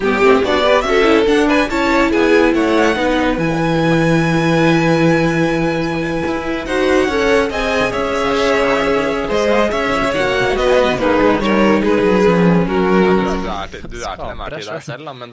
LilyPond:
<<
  \new Staff \with { instrumentName = "violin" } { \time 4/4 \tempo 4 = 142 g'4 d''4 e''4 fis''8 gis''8 | a''4 gis''4 fis''2 | gis''1~ | gis''2.~ gis''8. fis''16~ |
fis''4.~ fis''16 gis''4 e''4~ e''16~ | e''2 dis''4 e''4 | fis''4 dis''4 b'4 cis''4 | b'2 ais'2 | }
  \new Staff \with { instrumentName = "violin" } { \time 4/4 g'4 fis'8 b'8 a'4. b'8 | cis''4 gis'4 cis''4 b'4~ | b'1~ | b'2.~ b'8. c''16~ |
c''8. cis''4 dis''4 cis''4~ cis''16~ | cis''2 c''4 cis''4~ | cis''4 b'4 dis'4 ais'4 | gis'2 fis'2 | }
  \new Staff \with { instrumentName = "viola" } { \time 4/4 b8 c'8 d'8 g'8 fis'8 e'8 d'4 | e'2. dis'4 | e'1~ | e'2.~ e'8. fis'16~ |
fis'8. a'4 gis'2~ gis'16~ | gis'1 | fis'2 gis'4 dis'4~ | dis'4 cis'2. | }
  \new Staff \with { instrumentName = "cello" } { \time 4/4 g8 a8 b4 cis'4 d'4 | cis'4 b4 a4 b4 | e1~ | e2~ e8. e'4 dis'16~ |
dis'8. cis'4 c'4 cis'4~ cis'16~ | cis'2 gis4 cis'4 | ais4 b4 ais8 gis8 g4 | gis8 fis8 f4 fis2 | }
>>